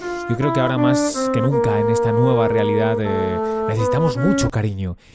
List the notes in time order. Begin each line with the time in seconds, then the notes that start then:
0.00 F4
0.40 E4
0.75 D4
1.13 C4
1.50 A#3
3.03 A3
3.76 B3
4.14 C#4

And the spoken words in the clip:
Yo creo que ahora más que nunca en esta nueva realidad eh, necesitamos mucho cariño